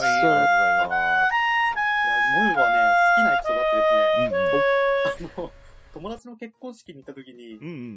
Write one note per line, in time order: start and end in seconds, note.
0.00 0.86 F5
0.89 1.31 F#5
1.31 1.73 A#5
1.74 2.55 G#5
2.55 3.41 F5
3.43 4.29 D#5
4.30 5.15 C#5